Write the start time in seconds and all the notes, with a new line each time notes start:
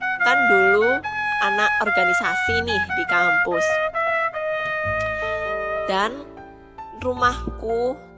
0.00 F#5
0.19 F5
0.80 F#5
1.02 G#5
1.85 F5
2.23 F#5
2.67 G#5
2.88 F#5
3.07 F5
3.51 D#5
3.93 E5
4.33 D#5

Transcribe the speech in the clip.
kan dulu anak organisasi nih di kampus. Dan rumahku